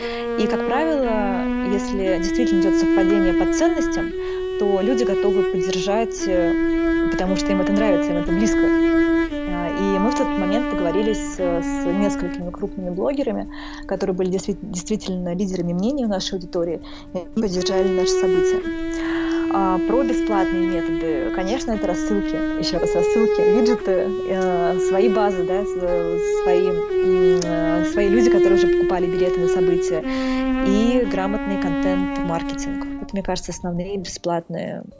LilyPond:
\new Staff \with { instrumentName = "viola" } { \time 4/4 \tempo 4 = 58 ais4 b4 e'2 | fis'2 e'4 d'4 | e'4 d'2 cis'4 | d'1~ |
d'4 fis'4 e'2~ | e'4 dis'4 gis'4 fis'4~ | fis'4 gis'4 fis'8 dis'8 f'4 | fis'4 c'4 cis'2 | }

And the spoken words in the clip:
И, как правило, если действительно идет совпадение по ценностям, то люди готовы поддержать, э, потому что им это нравится, им это близко. А, и мы в тот момент договорились э, с несколькими крупными блогерами, которые были действительно лидерами мнений в нашей аудитории, и поддержали наши события. А, про бесплатные методы, конечно, это рассылки, еще раз рассылки, виджеты, э, свои базы, да, свои, э, свои люди, которые уже покупали билеты на события, и грамотный контент-маркетинг. Это, мне кажется, основные бесплатные